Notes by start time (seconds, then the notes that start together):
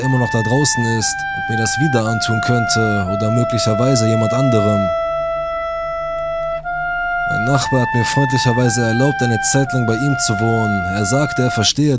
0.00 A5
0.99 G5
2.04 F5
3.05 E5
6.62 F5
7.62 A5
8.63 G5
9.65 F5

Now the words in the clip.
immer noch da draußen ist und mir das wieder antun könnte oder möglicherweise jemand anderem. Mein Nachbar hat mir freundlicherweise erlaubt, eine Zeit lang bei ihm zu wohnen. Er sagte, er verstehe